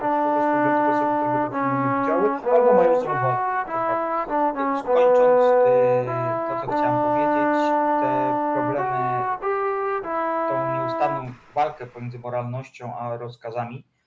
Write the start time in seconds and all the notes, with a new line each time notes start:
0.00 D4
1.51 C#4
2.44 B3
3.05 F#4
3.66 E4
4.28 D4
4.53 C#4
4.86 B3
6.06 E4
6.69 D4
8.77 F#4
9.42 G4
10.03 E4